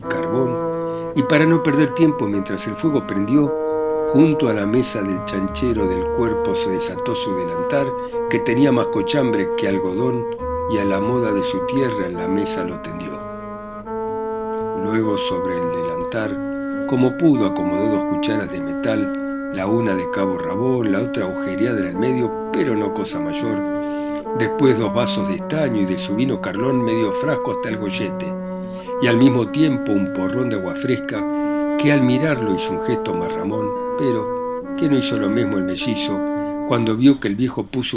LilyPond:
\new Staff \with { instrumentName = "bassoon" } { \time 4/4 \tempo 4 = 52 e4 b4 gis4 dis4 | gis4 ais4 b4 ais4~ | ais4 b4. a8 gis4 | a4 b4 cis'4 d'4 |
cis'4 b4 cis'4 a4 | d'4 a8 g8 fis4 b4 | fis4 b8 cis'4. d'4 | a4 b4 cis'4 d'4 | }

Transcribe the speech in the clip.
carbón, y para no perder tiempo mientras el fuego prendió, Junto a la mesa del chanchero del cuerpo se desató su delantar, que tenía más cochambre que algodón, y a la moda de su tierra en la mesa lo tendió. Luego sobre el delantar, como pudo, acomodó dos cucharas de metal, la una de cabo rabón, la otra agujereada en el medio, pero no cosa mayor. Después dos vasos de estaño y de su vino carlón medio frasco hasta el gollete. y al mismo tiempo un porrón de agua fresca, que al mirarlo hizo un gesto más Ramón, pero que no hizo lo mismo el mellizo, cuando vio que el viejo puso